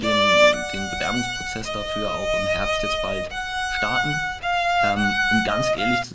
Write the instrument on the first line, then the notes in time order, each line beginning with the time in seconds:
violin
0.03 D5
0.53 F#5
1.64 D#5
3.30 F#5
4.42 F5
4.96 F#5
5.48 D#5
5.77 F5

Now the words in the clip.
den, den Bewerbungsprozess dafür auch im Herbst jetzt bald starten. Ähm, um ganz ehrlich zu